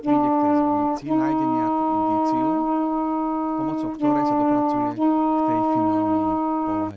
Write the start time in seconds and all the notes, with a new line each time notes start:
0.00 D4
1.02 D#4
3.96 D4
4.94 D#4